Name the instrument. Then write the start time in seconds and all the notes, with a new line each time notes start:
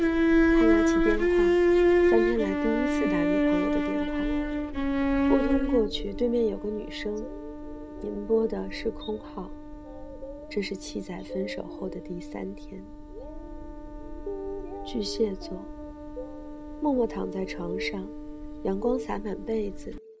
viola
0.00 E4
1.19 F4
2.37 D4
4.72 C#4
5.88 D4